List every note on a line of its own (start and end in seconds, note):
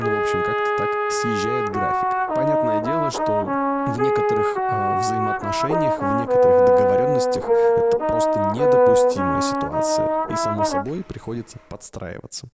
0.00 1.71 G#4
1.72 2.29 F#4
2.29 2.83 D#4
2.83 3.12 E4
3.17 3.45 D#4
3.45 3.98 C#4
3.98 4.55 G#4
4.55 5.41 F#4
5.41 5.70 E4
5.71 5.98 D#4
5.98 6.25 C#4
6.25 7.40 B3
7.46 7.99 A#3
7.99 8.56 D#4
8.57 9.15 B3
9.15 9.71 C#4
9.71 10.28 D#4
10.28 10.57 E4
10.57 10.70 D#4
10.70 10.84 C#4